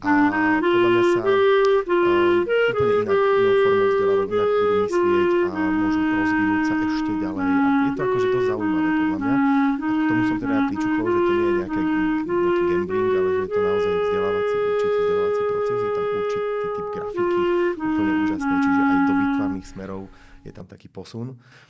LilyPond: \new Staff \with { instrumentName = "clarinet" } { \time 4/4 \tempo 4 = 98 d'8 dis'8 f'4 g'4 f'4 | ais'8 gis'8 g'2 gis'4 | f'4 dis'2. | cis'4 fis'4 dis'4 cis'4 |
dis'4 cis'8 dis'8 f'4 dis'4 | f'4 fis'4 gis'2~ | gis'1 | f'4 dis'4 cis'2 | }